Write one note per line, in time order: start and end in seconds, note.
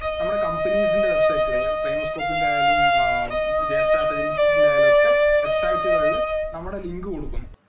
0.00 2.18 D#5
2.18 3.27 F5
3.29 4.37 D#5
4.37 5.44 D5
5.44 6.54 D#5